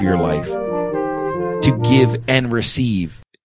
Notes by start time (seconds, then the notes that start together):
0.00 F3 C4 A4 F5
0.24 D#5
0.43 G3 A#3 A#4
0.50 D5
0.66 F3 D4
0.88 D#3 G4 C5
1.13 A4
1.21 G4
1.33 F3 F4 A4
1.57 D#4
1.76 A#2 D4 F4 A#4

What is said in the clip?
your life to give and receive